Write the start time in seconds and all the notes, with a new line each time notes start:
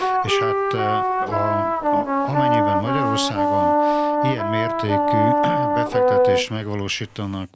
0.00 F#4
0.26 G4
0.76 F#4
1.30 E4
1.82 D4
2.05 C#4
2.33 D4
2.83 C#4
3.34 D4
4.37 E4
4.87 D4
5.92 B3